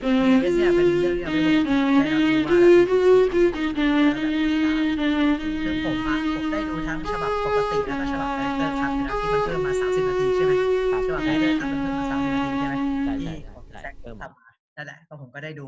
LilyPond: \new Staff \with { instrumentName = "viola" } { \time 4/4 \tempo 4 = 145 c'4 f'2 dis'4 | cis'4 dis'4 f'4 fis'4 | f'8 dis'8 d'4 dis'2 | d'4 dis'2.~ |
dis'4 gis'2 cis'4~ | cis'2 gis'4 fis'4~ | fis'2. dis'4 | cis'1 | }